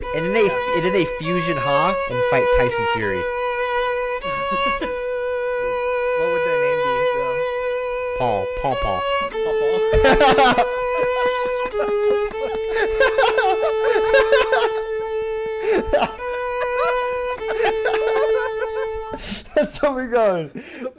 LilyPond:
\new Staff \with { instrumentName = "violin" } { \time 4/4 \tempo 4 = 100 b'2 cis''4. b'8~ | b'8 ais'8 b'2 cis''4 | b'1~ | b'2~ b'8 cis''4 a'8~ |
a'4. b'2 gis'8~ | gis'8 a'2.~ a'8~ | a'2. b'4~ | b'4 a'2. | }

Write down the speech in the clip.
That's And then they and then they fusion Ha and fight Tyson Fury. Boom. What would their name be though? Paul, Paul, Paul. Paw paw. That's where we're going.